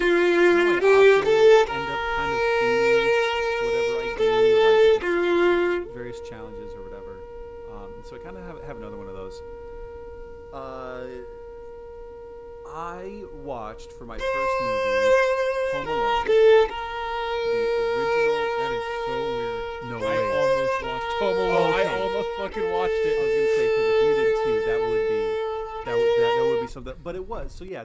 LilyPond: \new Staff \with { instrumentName = "violin" } { \time 4/4 \tempo 4 = 72 f'4 g'8 a'8 ais'2~ | ais'4 a'4 f'4 ais'4~ | ais'1~ | ais'1~ |
ais'4 c''2 ais'8 a'8 | ais'1 | c''4 ais'2 a'4~ | a'2. ais'4 | }